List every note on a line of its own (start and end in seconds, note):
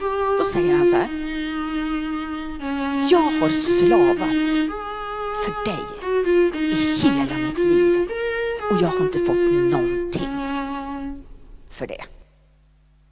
0.00 0.52 G4
0.53 1.04 F4
1.04 2.60 D#4
2.60 3.12 C#4
3.12 3.64 D#4
3.66 4.16 F4
4.16 4.68 D#4
4.68 5.98 G#4
6.01 6.24 F#4
6.24 6.51 F4
6.53 6.99 D#4
6.99 7.25 C#4
7.29 7.55 D#4
7.55 8.07 F4
8.09 8.59 A#4
8.59 8.85 G#4
8.87 9.11 F#4
9.11 10.16 F4
10.16 11.20 C#4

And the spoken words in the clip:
Då säger han så här. Jag har slavat för dig i hela mitt liv och jag har inte fått någonting för det.